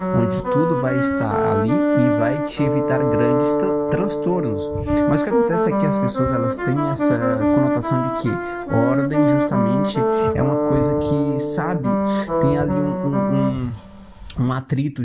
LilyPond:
\new Staff \with { instrumentName = "bassoon" } { \time 4/4 \tempo 4 = 142 fis4 b4 cis'4 a4 | d'2 d2~ | d2.~ d8 d'8~ | d'8 ais8 a8 g4 c'4 f'8 |
e'8 d'8 c'8 d'4 e'4 f'8~ | f'8 cis'4 d'4 g4 a8~ | a8 d2.~ d8 | g4 e4 fis4 g4 | }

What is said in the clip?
onde tudo vai estar ali e vai te evitar grandes transtornos. Mas o que acontece é que as pessoas elas têm essa conotação de que ordem justamente é uma coisa que, sabe, tem ali um, um, um um atrito,